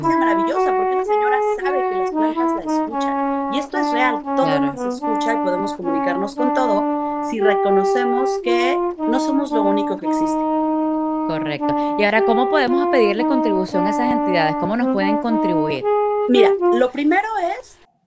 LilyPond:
\new Staff \with { instrumentName = "saxophone" } { \time 4/4 \tempo 4 = 114 e'4 fis'4 gis'4 fis'4 | dis'8 e'8 dis'8 cis'4. d'4 | cis'4 b8 d'4. cis'4 | d'2 g'2 |
f'4 dis'4 d'4 dis'4~ | dis'2 d'4 g'4 | f'4 dis'4 d'2 | c'8 d'8 dis'4 gis'4 g'8 f'8 | }